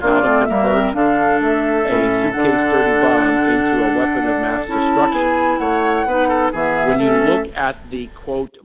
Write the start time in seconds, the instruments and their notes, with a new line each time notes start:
0.00 bassoon A#3, clarinet D4, oboe F4, flute D5
0.23 bassoon A3, clarinet C4
0.44 bassoon G3, clarinet A#3, oboe A#4, flute E5
0.72 clarinet C4
0.93 bassoon D3, clarinet D4, oboe A4, flute F5
1.40 bassoon A3, flute E5
1.85 bassoon A2, clarinet C#4
2.31 bassoon D3, clarinet D4, flute F#5
4.21 bassoon D4
4.67 bassoon C#4, clarinet E4, flute A5
5.11 bassoon B3, oboe G#4, flute G#5
5.57 bassoon A3, oboe C#5, flute F#5
6.05 bassoon B3, clarinet D#4, oboe B4
6.28 oboe A4
6.52 bassoon E3, clarinet B3, oboe G#4, flute E5
6.98 bassoon A3, clarinet C#4, oboe A4